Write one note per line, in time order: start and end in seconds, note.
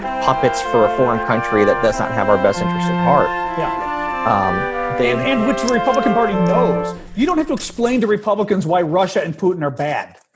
0.00 0.34 C4
0.00 0.63 E4
0.00 1.27 C5
0.00 0.64 G5
0.34 0.65 A#3
0.63 1.27 A3
0.63 1.89 F4
0.63 0.95 F5
0.99 2.52 G5
1.27 1.90 A#3
1.27 1.90 D5
1.91 2.54 C4
1.91 2.52 E4
1.91 3.79 C5
2.52 3.17 F3
2.52 4.41 F4
2.52 4.42 A5
3.17 3.47 F4
3.47 3.78 E4
3.79 4.10 D4
3.79 5.05 D5
4.10 4.42 C4
4.42 5.04 B3
4.42 5.69 G4
4.42 4.72 G5
4.72 5.03 F5
5.04 5.67 C4
5.04 6.97 C5
5.04 5.69 E5
5.68 6.31 A3
5.68 6.00 F4
5.68 6.31 F5
6.01 6.32 G4
6.31 6.95 F3
6.31 6.95 A4
6.31 6.94 D5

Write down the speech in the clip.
puppets for a foreign country that does not have our best interest at heart. Yeah. Um, they And, and which the Republican Party knows. You don't have to explain to Republicans why Russia and Putin are bad.